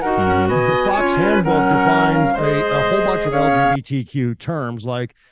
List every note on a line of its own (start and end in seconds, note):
0.00 0.26 D#4
0.00 0.95 F#4
0.00 0.48 A#4
0.00 0.47 F#5
0.26 0.47 C#4
0.47 0.94 B3
0.47 0.91 D#5
0.47 1.42 G#5
0.91 1.43 C#4
0.91 1.42 F4
0.91 1.15 C#5
1.19 1.43 B4
1.43 2.35 F#3
1.43 2.38 C#4
1.43 2.33 A#4
1.43 2.13 F#5
2.13 2.36 F5
2.33 3.28 G#3
2.33 3.75 G#4
2.33 3.27 C5
2.33 3.30 D#5
3.28 3.75 C#4
3.28 3.75 C#5
3.28 3.75 F5